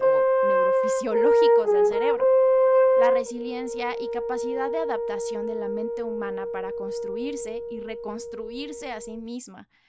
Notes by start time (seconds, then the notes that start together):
0.00 C5
1.11 A#4
1.64 G#4
1.91 A#4
2.18 C5
3.25 A#4